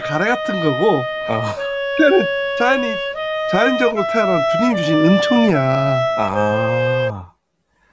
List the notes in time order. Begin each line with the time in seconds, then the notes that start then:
0.00 D#5
1.56 C#5
3.14 D#5
3.95 E5
4.72 D5
5.52 E5
6.32 C5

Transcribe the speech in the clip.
가래 같은 거고 아. 그는 자연이 자연적으로 태어난 주님이 주신 은총이야. 아